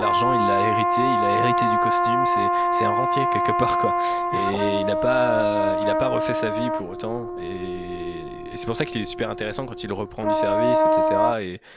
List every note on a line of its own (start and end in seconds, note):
0.00 4.53 F4
4.55 6.81 D#4
6.81 10.21 F4
10.21 11.33 D#4